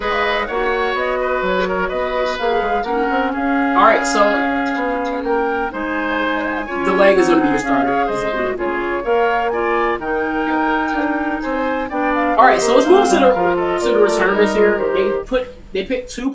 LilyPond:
<<
  \new Staff \with { instrumentName = "flute" } { \time 4/4 \tempo 4 = 126 dis''4 fis''4 dis''4 cis''4 | dis''4 f''4 fis''4 f''4~ | f''2. g''4 | gis''2. fis''4 |
f''4 dis''4 cis''4 f''4 | gis''4 g''2. | gis''4 g''8 f''8 dis''4 f''4~ | f''8 dis''8 d''4 dis''4 c''4 | }
  \new Staff \with { instrumentName = "oboe" } { \time 4/4 b'4 cis''4. b'4 ais'8 | b'2 ais'4 gis'4~ | gis'2. ais'4 | c''2 cis''4. gis'8~ |
gis'8 cis''8 c''4 gis'4 cis''4 | d''4 ais'2. | c''4 d''4 c''2 | ais'8 a'8 ais'2. | }
  \new Staff \with { instrumentName = "clarinet" } { \time 4/4 gis'4 fis'2.~ | fis'4 gis'4 cis'2~ | cis'1 | dis'2 f'4 dis'4 |
cis'8 gis'4 fis'8 f'4 ais'4 | f'4 dis'2.~ | dis'4 d'4 g'4 c'4 | f'2 dis'8 f'8 g'4 | }
  \new Staff \with { instrumentName = "bassoon" } { \time 4/4 gis4 ais4 b4 fis4 | b4 ais8 gis8 ais8 c'8 cis'4 | cis4 cis'4 b4 ais4 | gis2 cis'4 c'4 |
cis'4 gis4 cis4 ais4~ | ais4 dis4 dis'4 d'4 | c'4 b4 c'8 ais8 a8 g8 | f4 ais8 a8 g4 dis4 | }
>>